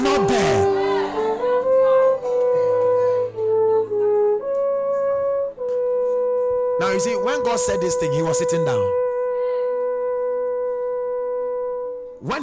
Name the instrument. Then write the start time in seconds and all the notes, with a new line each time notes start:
horn
0.00 G4
1.13 A4
1.38 B4
1.63 C5
2.21 B4
3.34 A4
3.87 G#4
4.40 C#5
5.57 B4